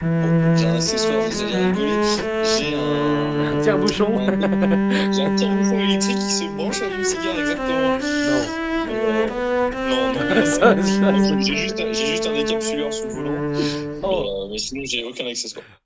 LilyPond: \new Staff \with { instrumentName = "cello" } { \time 4/4 \tempo 4 = 137 e2 a4 gis8 fis8 | gis4 a4 d2~ | d4 g2.~ | g2.~ g16 g'8 fis'16~ |
fis'16 e'8 d'8 c'4 d'4 e'8.~ | e'16 a4 b4 c'4 d'8.~ | d'16 g2 a4.~ a16~ | a2 d2 | }